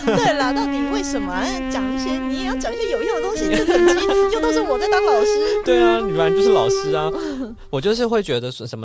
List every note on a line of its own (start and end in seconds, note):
0.00 1.31 C#4
1.31 2.65 C4
2.66 3.33 A#4
3.34 3.65 D#4
3.65 3.99 F4
3.99 4.32 G4
4.34 4.64 D#4
4.64 5.64 G#4
5.65 5.98 F4
5.98 7.32 G4